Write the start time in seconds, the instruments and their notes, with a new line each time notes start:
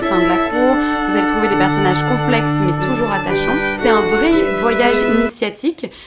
0.00 tuba C#4, viola E4, trumpet A4, violin E5
0.50 viola D4, tuba D4, violin F#5
1.50 tuba D3
2.79 tuba F#3, violin A5
3.27 tuba G3, trumpet B4, violin G5
3.78 tuba A3, trumpet F#4, violin F#5
4.31 tuba G3, trumpet B4, violin E5
4.80 tuba G#3, viola B3